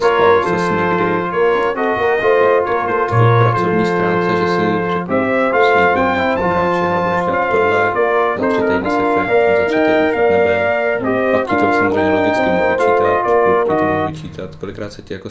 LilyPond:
<<
  \new Staff \with { instrumentName = "trumpet" } { \time 4/4 \tempo 4 = 136 cis''4 c''2 cis''4 | dis''2 cis''8 c''8 cis''4 | c''2.~ c''8 e''8~ | e''8 f''4 g''4 a''4.~ |
a''8 f''4. d''4 c''8 ais'8 | f''2 g''4 f''4~ | f''4 dis''4 f''4 g''4~ | g''4 f''8 dis''8 d''4 dis''4 | }
  \new Staff \with { instrumentName = "horn" } { \time 4/4 ais'4 a'2 ais'4 | a'8 ais'8 c''4 ais'8 a'8 ais'4 | a'2.~ a'8 c''8~ | c''1~ |
c''2 ais'4 a'4 | ais'4 d''4 dis''4 d''4~ | d''4 c''4 ais'2 | c''2 ais'2 | }
  \new Staff \with { instrumentName = "trombone" } { \time 4/4 f'1 | fis'4 f'2.~ | f'2.~ f'8 g'8~ | g'8 f'4. e'8 f'4.~ |
f'2. dis'4 | f'4 ais'2.~ | ais'4 g'4 f'4 dis'4~ | dis'4 f'2 fis'4 | }
  \new Staff \with { instrumentName = "tuba" } { \time 4/4 ais4 f2 ais8 cis'8 | c'8 ais8 a4 ais4 ais,4 | f2.~ f8 c'8~ | c'8 a4 c'4 f4.~ |
f8 cis'8 a4 ais4 c'4 | d'4 ais4 dis'4 ais4~ | ais4 c'4 d'4 dis'8 d'8 | c'8 ais8 a4 ais4 dis4 | }
>>